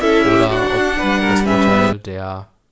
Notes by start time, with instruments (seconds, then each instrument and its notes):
0.00 cello C#4, viola E4, violin A4 E5
0.24 violin G4
0.48 cello D4, viola D4, violin F#4 F#5
0.97 cello G3, violin B4
1.20 violin A#4
1.44 viola C#4, violin B4 E5
1.71 viola B3